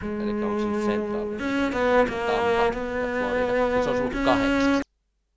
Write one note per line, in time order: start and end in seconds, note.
0.01 1.39 G#3
1.39 1.72 C#4
1.72 2.07 B3
2.08 2.73 A#3
2.73 4.11 B3
4.13 4.82 C#4